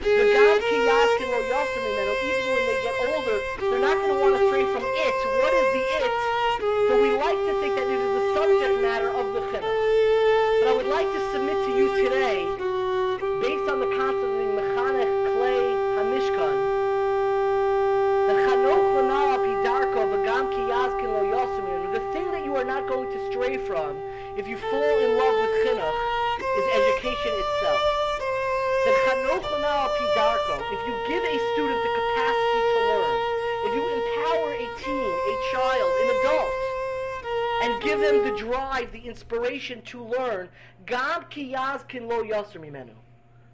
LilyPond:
\new Staff \with { instrumentName = "violin" } { \time 4/4 \tempo 4 = 50 gis'8 ais'8 c''2 g'4 | c''4 ais'8 gis'8 g'2 | a'4 g'4. fis'8 g'4~ | g'1~ |
g'1~ | g'8 a'4 ais'8 c''8 d''4 c''8~ | c''8 d''4 ais'2~ ais'8~ | ais'4 c''2 ais'8 gis'8 | }